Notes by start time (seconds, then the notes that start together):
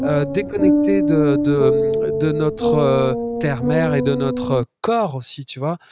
0.00 C#4
0.58 D4
1.58 A3
2.59 A#3
3.61 B3